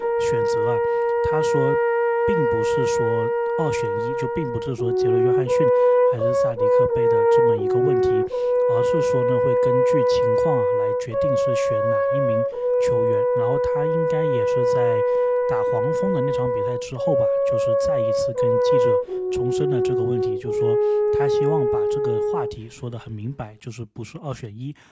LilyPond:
\new Staff \with { instrumentName = "horn" } { \time 4/4 \tempo 4 = 85 ais'1~ | ais'2~ ais'8. fis'4 b'16~ | b'8. cis''8 b'8 ais'4 fis'4 b'16~ | b'2.~ b'8. cis''16~ |
cis''4.~ cis''16 b'2~ b'16~ | b'1 | cis''2 b'4 fis'4~ | fis'4 gis'2. | }